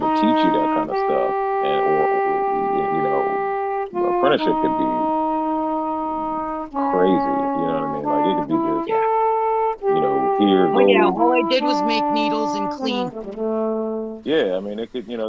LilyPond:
\new Staff \with { instrumentName = "saxophone" } { \time 4/4 \tempo 4 = 135 dis'2 g'2~ | g'1~ | g'8. f'4 dis'2~ dis'16~ | dis'2. cis'4~ |
cis'2 d'4 e'4 | a'2 g'2~ | g'8 f'8 e'4 d'2~ | d'8. c'16 b8 a16 g16 a2 | }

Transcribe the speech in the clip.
to teach you that kind of stuff and or, or you you know apprenticeship could be crazy you know what i mean like it could be just Yeah. you know here go Oh yeah, all I did was make needles and clean. yeah i mean it could you know